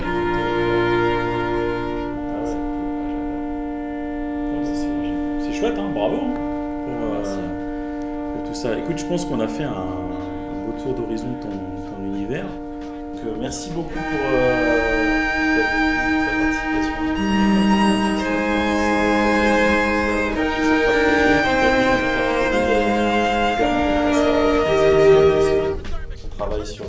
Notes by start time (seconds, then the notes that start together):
0.00 A#2 D4 F4 A#4
2.14 A#3 A#4 F5
13.93 D#4 G5
17.15 G3 A#5
18.19 G#3 C5
18.25 G#5
20.35 D#4 A#4 G5
20.92 D4
21.43 C4 C5
22.00 A#3
22.50 G#3 F5
23.58 A#3 D4 A#4
24.11 D#5
24.65 D#3 G4